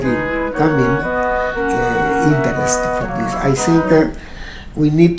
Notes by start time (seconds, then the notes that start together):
0.00 G#3 D#4 G#4 B4
0.27 E4
0.50 A#3 D#4 F#4 C#5
0.76 C#4
1.01 B3 D#5
1.54 A#3 C#4 F#5
1.77 B3
2.00 C#4
2.29 E5
2.51 B3 D#5
3.00 F#3 A#3 C#5
3.30 E4
3.53 G#3 B3 D#4 B4
3.81 F#3 D#4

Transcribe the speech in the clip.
in coming uh, interest for this. I think uh, we need